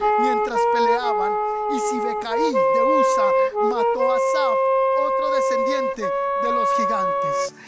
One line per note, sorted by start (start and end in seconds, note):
0.00 0.49 G#4
0.52 0.99 A#4
0.99 2.24 G#4
2.28 2.52 A#4
2.52 3.50 C5
3.50 3.73 G#4
3.73 3.96 A#4
3.96 5.96 C5
5.99 7.49 C#5